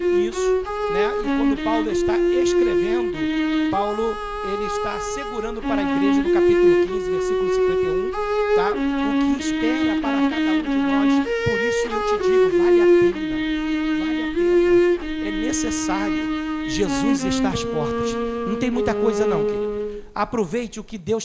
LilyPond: \new Staff \with { instrumentName = "viola" } { \time 4/4 \tempo 4 = 96 f'8 fis'8 gis'4 cis'8 dis'8 f'4~ | f'4 dis'4 gis'2~ | gis'4 cis'4 f'4 fis'4~ | fis'4 gis'4 cis'4 dis'4 |
cis'8 dis'8 cis'4 ais'4 gis'8 fis'8 | f'4 dis'2 f'4 | dis'2. cis'8 c'8 | ais2 gis2 | }